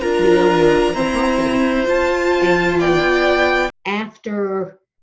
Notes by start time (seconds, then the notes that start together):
0.00 D4 F4 A#4 A#5
0.93 C4 E4 C5
1.83 F4 A5
2.78 B3 D5 G5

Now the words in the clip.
the owner of the property. And after